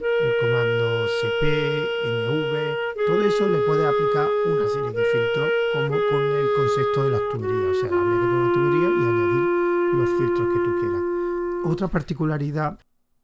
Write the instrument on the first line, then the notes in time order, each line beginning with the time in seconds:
clarinet
0.00 A#4
2.95 G#4
4.93 A#4
5.89 G#4
7.39 F#4
7.88 F4